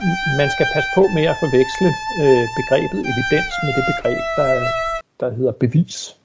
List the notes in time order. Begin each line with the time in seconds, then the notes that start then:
0.00 G5
1.03 A5
3.03 G5
3.50 F5
4.04 E5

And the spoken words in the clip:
man skal passe på med at forveksle øh, begrebet evidens med det begreb, der, der hedder bevis.